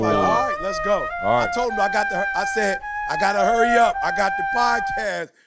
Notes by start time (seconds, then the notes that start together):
0.01 D5
0.56 D#5
1.09 F5
1.68 G5
2.80 G#5
3.36 F5
3.93 G5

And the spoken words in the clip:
like, all right, let's go. All right. I told him I got the. I said I got to hurry up. I got the podcast.